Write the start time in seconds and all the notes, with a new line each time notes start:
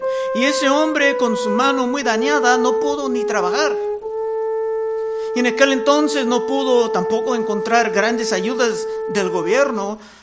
0.00 C5
0.99 B4
2.01 A4
2.99 G#4
4.01 A4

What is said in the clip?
Y ese hombre con su mano muy dañada no pudo ni trabajar. Y en aquel entonces no pudo tampoco encontrar grandes ayudas del gobierno,